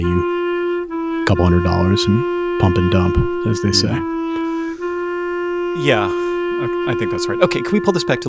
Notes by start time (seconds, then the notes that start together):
0.00 F4
0.86 E4
1.32 F4
3.88 E4
4.77 F4